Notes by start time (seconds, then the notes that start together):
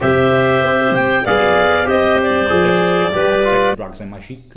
0.00 C3 G4 C5 E5
0.62 C4
0.94 G5
1.24 B3 G#4 D5 F5
1.84 C4 G4 C5 D#5
2.22 D5
2.49 F3 G#4
3.11 G3 G4 B4
3.44 F4